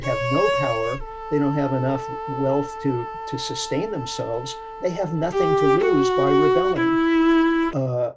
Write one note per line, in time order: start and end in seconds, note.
0.03 0.99 C#5
0.99 5.31 A4
5.31 5.80 G4
5.82 6.76 F#4
6.76 7.73 E4